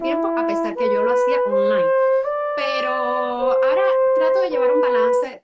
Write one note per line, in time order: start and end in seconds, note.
0.00 0.75 E4
0.75 1.50 B4
1.50 2.23 C5
2.23 3.36 D5
3.38 4.50 C5
4.50 5.25 B4